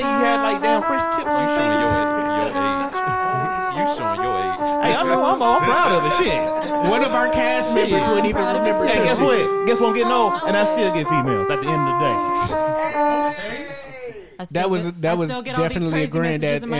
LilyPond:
\new Staff \with { instrumentName = "trombone" } { \time 4/4 \tempo 4 = 144 cis'4. d'8 e'4 d'4~ | d'2 cis'4 fis'4~ | fis'4 d'8 e'8 fis'4 d'4 | c'4 f'2 dis'4 |
d'4 dis'2 d'4 | dis'2 g'2 | f'4 dis'4. f'8 g'4 | f'2 dis'4 d'4 | }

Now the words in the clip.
You had like damn fresh tips on You your showing fingers. your age. Your age. you showing your age. Hey, I know. I'm. old. I'm proud of it. Shit. One of our cast members wouldn't even proud it remember. Hey, guess what? Guess what? I'm getting old, know and I still get females at the end of the day. I still That was- get, that I was still get all these definitely a granddad in my